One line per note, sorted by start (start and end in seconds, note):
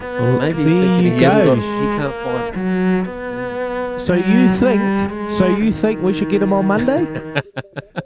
0.00 0.49 B3
0.52 1.03 A#3
1.03 1.53 A3
1.53 2.01 G#3
2.01 2.52 A#3
2.55 3.05 F#3
3.05 4.06 B3
4.08 4.59 F#3
4.59 5.09 G3
5.09 5.60 G#3
5.61 7.39 D#3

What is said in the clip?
Well, maybe there he's thinking you he hasn't go. got, he can't find. Yeah. So you think? So you think we should get him on Monday?